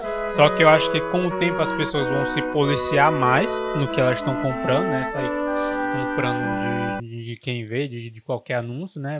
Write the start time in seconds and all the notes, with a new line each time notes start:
0.00 G#3 G#4 B4 E5
0.33 F#3 D#5
0.65 E3 C#5
1.27 F#3 F#4 A#4
1.60 E4
1.92 B2 D#4 F#4 B4
2.57 B3 F#4 B4 D#5
3.19 A3
3.83 G#3 E4 E5
4.19 D4
4.47 A3 C4 A4
5.11 B3 D4 D5
5.45 G4
5.75 G5
6.41 G3 B4